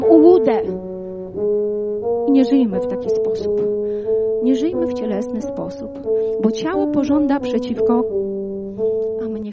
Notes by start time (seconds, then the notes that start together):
0.00 A3
0.65 F#3
1.35 G#3
2.02 A#3
2.71 B3
3.04 A3
3.38 G#3
4.04 A3
4.72 B3
5.39 C#4
6.03 A3
6.73 D4
7.07 C#4
7.40 B3
7.76 A3
8.09 G3
8.76 A3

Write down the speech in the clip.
ułudę. I nie żyjmy w taki sposób. Nie żyjmy w cielesny sposób, bo ciało pożąda przeciwko, a my nie